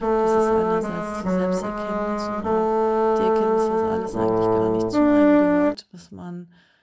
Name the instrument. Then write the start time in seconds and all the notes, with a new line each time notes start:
bassoon
0.00 A3
0.81 G#3
1.24 F#3
1.61 G#3
2.43 A3
4.12 A2
4.92 D4